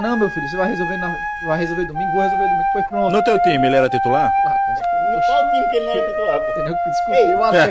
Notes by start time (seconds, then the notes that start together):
0.00 G#5
1.94 G5
2.90 F5
3.86 G5
4.80 F5
5.73 D#5
6.69 F5